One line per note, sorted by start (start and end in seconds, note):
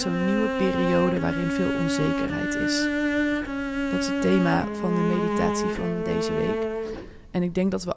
0.00 1.15 C4
1.17 2.29 C#4
2.29 3.44 D4
3.45 4.60 C#4
4.60 5.75 G#3
5.77 6.92 A3